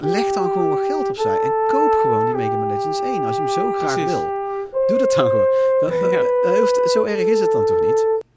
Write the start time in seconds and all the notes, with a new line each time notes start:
0.01 G4
1.17 A4
2.33 G4
4.73 C5
5.89 B4
7.07 A4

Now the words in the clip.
leg dan gewoon wat geld opzij en koop gewoon die Mega Man Legends 1 als je hem zo graag Precies. wil. Doe dat dan gewoon. Dat, dat, Ja. dat hoeft, zo erg is het dan toch niet?